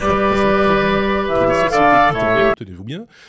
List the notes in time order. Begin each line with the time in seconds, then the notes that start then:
0.00 G3 G4 B4 D5
1.27 E3 E5
1.48 C#5
1.69 D3 A4 D5 F5
2.11 A2 C#5 E5
2.33 G4